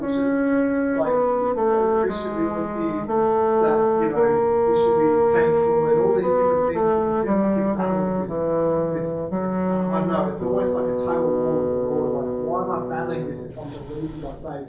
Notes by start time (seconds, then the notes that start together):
0.00 C#4
1.03 B3
1.55 A3
2.07 G#3
3.07 A3
4.14 A#3
6.21 B3
6.73 A3
7.25 G3
7.76 F#3
8.27 E3
9.30 F#3
10.38 B2